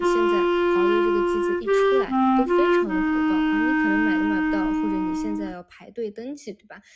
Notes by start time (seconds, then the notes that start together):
0.00 F4
1.64 G4
2.07 C4
2.46 F4
2.85 D#4